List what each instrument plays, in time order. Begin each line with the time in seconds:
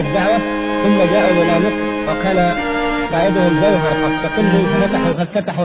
0.00 cello G#3, viola D#4, violin C5 G#5
2.09 violin F5
2.57 cello A#3, viola D4, violin A#4
3.09 cello D#3, viola D#4, violin G5
4.39 cello F3
4.62 cello G3, viola A#3
4.88 cello G#3, viola C4